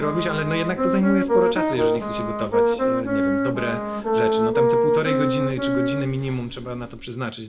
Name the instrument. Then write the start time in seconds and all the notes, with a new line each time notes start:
bassoon
0.00 G#3
0.75 C4
1.00 C#4
1.28 A#3
1.54 D#4
1.76 D#3
1.99 G#3
2.51 A#3
2.78 C4
3.04 C#4
3.53 G#3
4.03 A3
4.52 A#3
5.03 C4
5.56 C#4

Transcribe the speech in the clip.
robić, ale no jednak to zajmuje sporo czasu, jeżeli chce się gotować, e, nie wiem, dobre rzeczy. No tam te półtorej godziny czy godzinę minimum trzeba na to przeznaczyć,